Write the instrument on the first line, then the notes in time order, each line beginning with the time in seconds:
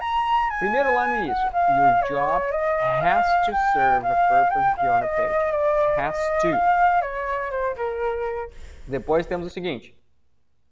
flute
0.00 A#5
0.50 G#5
1.25 F#5
1.52 F5
2.01 C#5
2.51 D#5
3.00 F5
3.51 G5
4.02 F5
4.50 G5
4.77 F5
5.01 D#5
5.51 D5
6.02 D#5
6.52 F5
7.01 C#5
7.50 C5
7.76 A#4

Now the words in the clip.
Ó. Primeiro lá no início. Your job has to serve a purpose beyond a paycheck. Has to. Depois temos o seguinte.